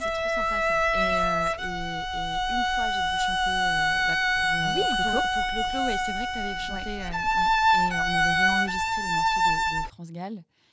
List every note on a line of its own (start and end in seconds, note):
0.00 1.57 E5
1.57 7.10 F#5
7.12 7.90 A5
7.90 8.67 F#5
8.67 9.85 A5